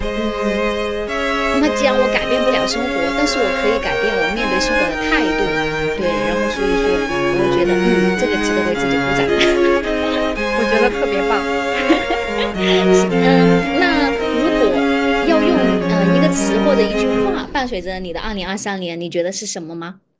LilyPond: <<
  \new Staff \with { instrumentName = "violin" } { \time 4/4 \tempo 4 = 110 dis''2 e''4 dis''4~ | dis''4 f''2 g''4 | gis''4 g''2 gis''4~ | gis''2 fis''2 |
f''4 dis''8 cis''8 dis''4 gis''4 | f''2. dis''4 | f''2 dis''4 f''4 | dis''4 cis''4 dis''2 | }
  \new Staff \with { instrumentName = "violin" } { \time 4/4 c''2 cis''4 c''4 | dis''4 cis''2. | c''4 ais'2 c''4 | gis'4 cis''8 b'8 ais'4 gis'4~ |
gis'2. c''4 | cis''2. ais'4 | a'4 ais'4. gis'4.~ | gis'2 ais'4 gis'4 | }
  \new Staff \with { instrumentName = "viola" } { \time 4/4 gis'1~ | gis'2. ais'4 | dis'1 | cis'8 dis'8 f'2 dis'4 |
cis'4 f'4 dis'4 gis'4~ | gis'2 ais'4 fis'4 | c'4 cis'4 dis'4 cis'4 | c'4 cis'2 c'4 | }
  \new Staff \with { instrumentName = "cello" } { \time 4/4 gis2 cis'4 gis4 | c'4 cis'4 c'4 ais4 | c'8 d'8 dis'4 dis4 gis4 | cis'4 cis4 fis4 gis4 |
cis4 cis'4 c'4 gis4 | cis'4. c'8 ais8 gis8 fis4 | f4 ais4 c'4 cis'4 | gis8 fis8 f4 g4 gis4 | }
>>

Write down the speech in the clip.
嗯，那既然我改变不了生活，但是我可以改变我面对生活的态度。对，然后所以说，我就觉得，嗯，这个值得为自己鼓掌。我觉得特别棒。是，嗯，那如果要用呃一个词或者一句话伴随着你的二零二三年，你觉得是什么吗？